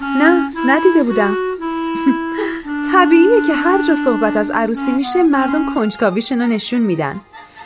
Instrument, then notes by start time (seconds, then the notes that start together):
clarinet
0.00 C#4
0.53 E4
1.06 F#4
1.57 E4
2.64 D4
4.72 C#4
5.00 B3
5.28 C#4